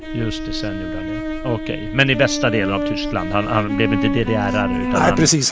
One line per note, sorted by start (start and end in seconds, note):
0.00 2.11 D#4
2.12 3.16 D4
3.16 3.67 D#4
3.67 4.20 C#4
4.24 5.29 B3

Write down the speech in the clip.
Just det, sen gjorde han det. Okej, okay. men i västra delen av Tyskland. Han, han blev inte DDR-are utan Nej, han precis.